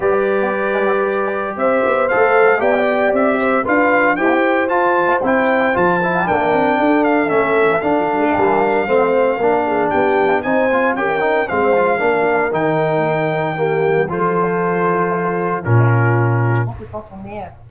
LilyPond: <<
  \new Staff \with { instrumentName = "trumpet" } { \time 4/4 \tempo 4 = 115 d''2. e''4 | f''4 g''4 e''4 f''4 | g''4 a''4 g''4 a''4 | g''4. f''8 e''4 f''4~ |
f''2. g''4 | gis''4 g''4 f''2 | g''2. c''4~ | c''2 ais'2 | }
  \new Staff \with { instrumentName = "horn" } { \time 4/4 b'2. c''4~ | c''4 d''4. c''8 b'4 | c''1 | ais'4 a'2. |
ais'4 c''4 ais'8 gis'8 g'4 | c''4 ais'4 c''4 ais'4~ | ais'2 g'4 a'4~ | a'2 f'2 | }
  \new Staff \with { instrumentName = "trombone" } { \time 4/4 g'1 | a'4 g'2 f'4 | g'4 f'4 e'4 f'8 e'8 | d'2 cis'4 d'4~ |
d'4 c'4 d'2 | dis'8 f'8 g'8 dis'8 c'8 f'8 d'4 | dis'2 ais4 f'4~ | f'2 cis'2 | }
  \new Staff \with { instrumentName = "tuba" } { \time 4/4 g2. c'8 b8 | a4 b4 c'4 d'4 | e'4 f'4 c'4 f4 | ais8 c'8 d'4 a4 d'4 |
g4 a4 ais4 b4 | c'4 cis'4 gis4 ais4 | dis2. f4~ | f2 ais,2 | }
>>